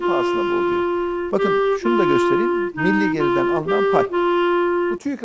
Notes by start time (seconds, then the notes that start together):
0.00 F4
1.35 G4
1.81 F4
2.73 D#4
3.15 F4
3.64 G4
4.09 F4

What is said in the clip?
pahasına bu oluyor. Bakın şunu da göstereyim. Milli gelirden alınan pay. Bu TÜİK